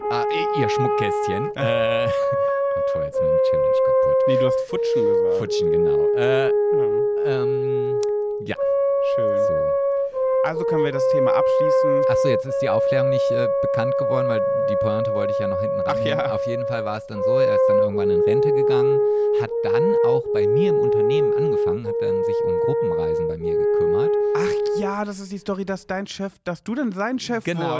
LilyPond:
\new Staff \with { instrumentName = "horn" } { \time 4/4 \tempo 4 = 77 gis'2 cis''2 | c''2 ais'4 gis'4~ | gis'2. cis''4~ | cis''4 c''8 ais'8 c''2 |
cis''1~ | cis''2 c''4 gis'4~ | gis'4 ais'4 gis'2 | ais'2 gis'2 | }